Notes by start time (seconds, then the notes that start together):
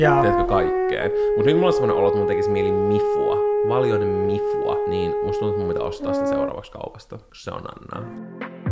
0.02 F4
0.47 F#4
1.00 G#4
6.00 C#4